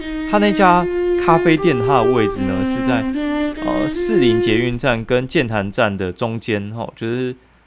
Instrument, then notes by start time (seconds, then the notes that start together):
viola
0.00 D#4
0.78 F4
1.57 G4
2.35 C4
3.14 D4
3.56 D#4
3.94 F4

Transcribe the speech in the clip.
它那家咖啡店它的位置呢是在呃士林捷运站跟建潭站的中间哈，就是。